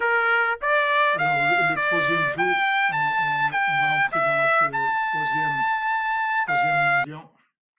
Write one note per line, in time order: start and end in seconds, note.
0.00 0.59 A#4
0.61 1.18 D5
1.18 1.75 F5
1.75 2.34 D5
2.37 2.92 G5
2.92 3.51 A5
3.51 4.10 G5
4.11 4.70 E5
4.72 6.47 A5
6.47 7.04 F5